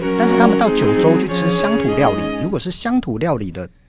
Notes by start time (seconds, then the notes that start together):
0.00 F#3 C#4 F#4 A#4
0.63 G#3 C4 D#4 G#4
0.96 F#3
1.26 F3 C#4 G#4 C#5
1.60 C#3
1.87 G#2 D#5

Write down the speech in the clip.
但是他们到九州去吃乡土料理，如果是乡土料理的